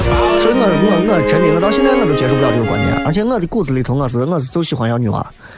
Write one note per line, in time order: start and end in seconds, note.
0.00 0.26 A#3
0.00 0.52 F4
0.00 1.06 A#4
0.00 0.53 D5
0.28 0.52 G#3
0.52 1.04 G3
0.52 1.56 D#4
0.52 1.06 D#5
1.06 1.60 G#3
1.06 3.14 G#4
1.06 1.58 C5
1.59 2.09 A#3
1.59 2.11 C#4
1.59 2.09 C#5
2.09 2.61 C4
2.09 2.61 D#4
2.09 2.61 D#5
2.61 3.13 C#4
2.61 3.14 C#4
2.61 3.15 F5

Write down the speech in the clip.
所以我我我真的我到现在我都接受不了这个观念，而且我的骨子里头我是我是就喜欢要女娃，